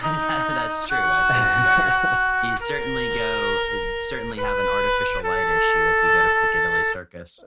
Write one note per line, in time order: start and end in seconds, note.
0.01 0.88 D#4
0.89 2.59 F#4
2.59 4.33 A#4
4.37 5.23 B4
5.23 6.96 A4